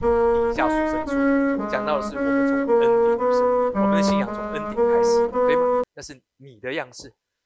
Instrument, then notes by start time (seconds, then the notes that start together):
bassoon
0.01 A#3
0.56 D#4
1.05 C#4
1.57 G#3
2.13 C#4
2.67 A#3
3.17 B3
3.74 G3
4.25 G#3
4.75 A#3
5.32 B3